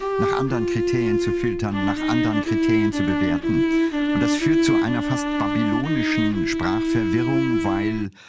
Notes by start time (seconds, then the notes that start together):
0.00 G4
0.49 F4
1.73 D4
1.96 D#4
2.31 D4
2.46 E4
2.91 D4
3.43 E4
3.91 D4
4.40 E4
4.86 D4
5.84 D#4
6.34 E4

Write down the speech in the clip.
nach anderen Kriterien zu filtern, nach anderen Kriterien zu bewerten. Und das führt zu einer fast babylonischen Sprachverwirrung, weil,